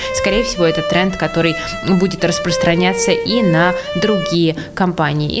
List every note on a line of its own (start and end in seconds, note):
0.00 0.53 C5
0.55 1.09 D5
1.09 2.18 E5
2.19 2.46 D5
2.46 2.72 C5
2.72 3.27 A#4
3.28 3.82 C5
3.82 4.35 D5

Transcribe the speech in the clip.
Скорее всего, это тренд, который будет распространяться и на другие компании.